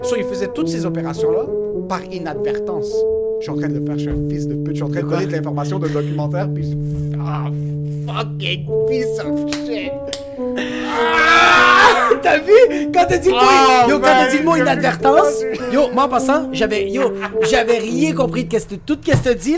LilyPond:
\new Staff \with { instrumentName = "tuba" } { \time 4/4 \tempo 4 = 104 b4 e4 a8 gis8 fis4 | gis4 a4 d2~ | d1~ | d2. a4 |
d'4 cis'4 b4 ais4 | b4 cis'4 d'8 cis'8 b8 a8 | g8 fis8 e4 a4 b4 | c'4 g4 a4 e4 | }